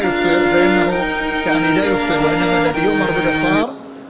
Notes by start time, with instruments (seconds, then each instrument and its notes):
0.00 cello D4, viola F4, violin A#4 F5
0.89 cello D#4, viola D#4, violin G5
1.82 cello A#3, viola D4, violin F5
2.73 cello D#3, viola D#4, violin G5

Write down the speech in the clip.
يفطر فإنه يعني لا يفطر وإنما الذي يؤمر بالإفطار